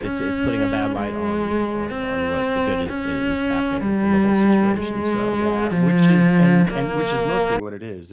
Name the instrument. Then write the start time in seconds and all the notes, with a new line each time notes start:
cello
0.03 C#4
0.96 G#3
1.90 C4
2.89 C#4
3.81 G3
4.76 G#3
5.70 F3
6.70 A#3